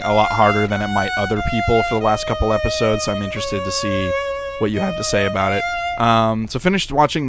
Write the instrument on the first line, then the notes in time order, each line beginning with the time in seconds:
violin
0.00 F5
0.69 F#5
1.35 F5
2.00 D#5
3.35 C#5
4.73 D#5
5.38 F5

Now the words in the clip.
a lot harder than it might other people for the last couple episodes. So I'm interested to see what you have to say about it. Um, so finished watching